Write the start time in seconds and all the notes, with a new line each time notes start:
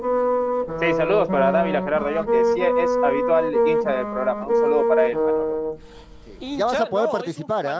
0.00 B3
0.67 E3
1.26 F#3
1.94 G#3
2.25 A#3
2.56 B3
3.51 A#3
3.83 G#3
4.47 A#3
5.11 D#3